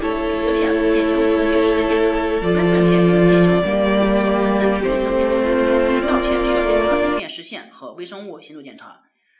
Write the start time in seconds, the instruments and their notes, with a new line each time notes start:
0.00 cello A3, viola E4, violin A4 C#5
2.41 cello F3, viola F4, violin D5
3.64 cello G3, viola A#3, violin G4
4.83 cello A3, viola C4, violin C5
5.43 violin F4
6.02 cello A#3, violin D5
6.63 viola A3
6.90 viola D4